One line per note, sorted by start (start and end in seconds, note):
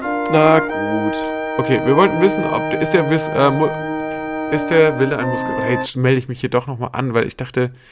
0.00 0.69 D4
0.00 0.68 F4
0.00 5.19 A#4
0.00 0.69 F5
0.68 5.85 D#4
0.68 2.07 D#4
0.68 5.17 G5
2.09 3.79 D#3
3.79 4.48 D#4
4.50 5.17 D4
5.17 5.86 C4
5.17 5.86 C5
5.17 5.86 A5